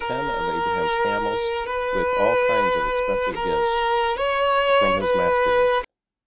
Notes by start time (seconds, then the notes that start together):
0.00 A#4
1.66 B4
3.35 A#4
4.17 C#5
5.00 B4